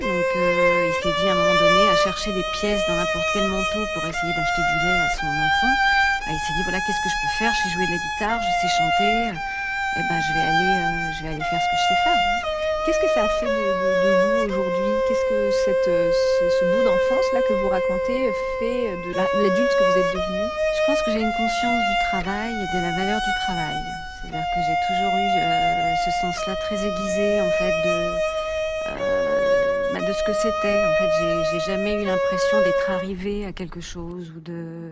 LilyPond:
\new Staff \with { instrumentName = "violin" } { \time 4/4 \tempo 4 = 58 c''4 d''4 dis''2 | f''4 g''4 gis''2 | f''4 g''2 f''4 | dis''4 cis''4 c''2~ |
c''2~ c''8 cis''4 dis''8~ | dis''8 f''4 fis''2 f''8~ | f''4. dis''2~ dis''8 | cis''4 dis''2 cis''4 | }